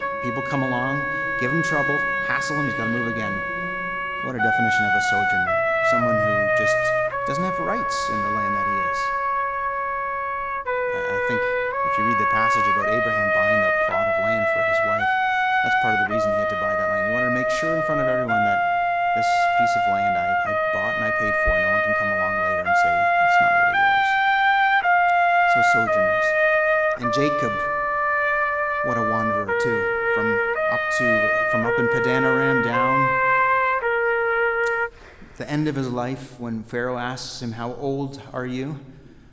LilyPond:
\new Staff \with { instrumentName = "trumpet" } { \time 4/4 \tempo 4 = 55 cis''1 | fis''4 e''8 dis''4 cis''4.~ | cis''4.~ cis''16 b'4 cis''4 dis''16~ | dis''8. e''4 fis''4 dis''4~ dis''16~ |
dis''8. f''2 dis''4~ dis''16~ | dis''8. f''4 g''4 f''4 dis''16~ | dis''8. d''2~ d''16 ais'4 | dis''4 ais'4 c''4 ais'4 | }